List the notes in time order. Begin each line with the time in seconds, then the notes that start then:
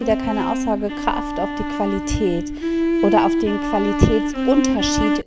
0.00 C4
0.88 D4
2.61 E4
3.46 D4
4.33 C4
4.78 D4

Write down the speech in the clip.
wieder keine Aussagekraft auf die Qualität oder auf den Qualitätsunterschied